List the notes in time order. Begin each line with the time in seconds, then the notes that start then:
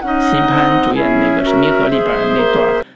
0.00 C#4 D#4 F#5
0.06 D#5
0.49 C4
0.93 C#4 E4 G#4 E5
1.40 F#4 A#4
1.89 G#3 G#4 C5
2.36 A#3